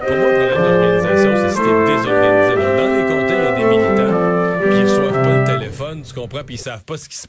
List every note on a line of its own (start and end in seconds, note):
0.00 0.53 C4
0.00 0.53 G4
0.00 1.02 C5
0.00 0.51 D#5
0.54 1.06 F3
0.54 1.05 G#4
0.54 1.55 D5
1.02 1.54 G3
1.02 1.30 G4
1.02 1.53 B4
1.30 1.55 F4
1.54 2.05 A3
1.54 2.04 E4
1.54 2.05 A4
1.54 2.06 C5
2.04 2.56 B3
2.04 2.55 D4
2.04 3.58 G4
2.04 2.56 D5
2.55 4.58 C4
2.55 3.31 C4
2.55 4.08 E5
3.31 3.57 B3
3.57 3.83 A3
3.57 4.59 A4
3.85 4.09 G3
4.09 4.60 F3
4.09 5.12 D5
4.59 5.10 G3
4.59 5.09 B3
4.59 5.60 G4
5.09 5.61 C3
5.09 5.60 G3
5.09 5.63 E5